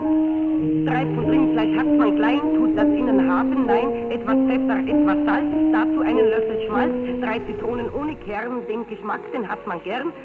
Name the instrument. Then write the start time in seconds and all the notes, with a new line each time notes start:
tuba
0.00 D#4
0.59 D#3
1.23 D#4
1.84 D4
2.43 D#4
2.77 D4
3.06 C4
3.66 A#3
4.27 C4
4.89 D4
5.51 D#4
6.13 A3
6.73 B3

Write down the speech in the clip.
Drei Pfund Rindfleisch hat man klein, tut das in den Hafen, nein, etwas Pfeffer, etwas Salz, dazu einen Löffel Schmalz, drei Zitronen ohne Kern, den Geschmack, den hat man gern,